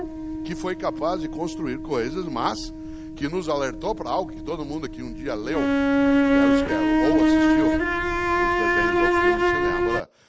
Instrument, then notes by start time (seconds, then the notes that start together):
cello
0.00 D#4
5.55 C#4
6.68 D#4
7.79 F4